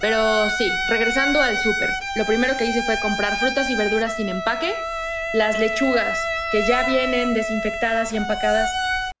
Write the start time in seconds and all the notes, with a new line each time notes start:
0.00 F#5
2.00 G5
4.06 E5
8.13 F#5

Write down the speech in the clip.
Pero sí, regresando al súper, lo primero que hice fue comprar frutas y verduras sin empaque, las lechugas que ya vienen desinfectadas y empacadas.